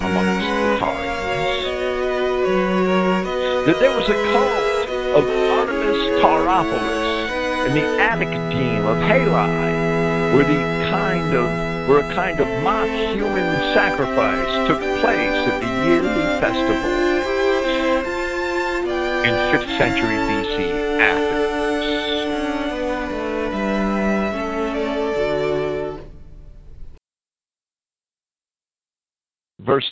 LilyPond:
<<
  \new Staff \with { instrumentName = "violin" } { \time 4/4 \tempo 4 = 74 fis''4 f''4 dis''4 cis''4 | dis''4 e''4 dis''4 cis''4 | fis''2 e''2~ | e''1~ |
e''16 g''4 e''4 g''4 e''8 f''16~ | f''16 g''2 a''4 g''8.~ | g''16 a''4 fis''2~ fis''8.~ | fis''4 e''4. d''4. | }
  \new Staff \with { instrumentName = "violin" } { \time 4/4 ais'8 b'8 cis''4. b'4 ais'8 | b'2~ b'8 a'8 gis'4 | cis''4 b'8 a'8 gis'2~ | gis'2.~ gis'16 a'8.~ |
a'16 g'2.~ g'8.~ | g'16 c''2. d''8.~ | d''16 f''8 a'2.~ a'16 | b'2 a'2 | }
  \new Staff \with { instrumentName = "viola" } { \time 4/4 cis'4. fis'2~ fis'8~ | fis'4 gis'4 fis'4 e'4~ | e'4 dis'4 b2~ | b2.~ b16 c'8.~ |
c'16 d'4 c'4 d'4 c'8 d'16~ | d'16 e'8 f'8 g'8 e'8 f'4.~ f'16~ | f'16 e'4 d'2~ d'8.~ | d'2 cis'4 fis'4 | }
  \new Staff \with { instrumentName = "cello" } { \time 4/4 fis8 gis8 ais4 b4 fis4 | b8 ais8 gis8 ais8 b8 c'8 cis'8 b8 | a4 b4 e2~ | e2.~ e16 a8.~ |
a16 b4 c'4 b4 c'8.~ | c'8. d'8 e'8 c'8 f'4 b8.~ | b16 cis'4 d'2~ d'16 cis'8 | b8 a8 g4 a4 d4 | }
>>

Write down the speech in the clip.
amongst the Taurians, that there was a cult of Artemis Tauropolis in the Attic deme of Halae, where the kind of where a kind of mock human sacrifice took place at the yearly festival in 5th century BC Athens. Verse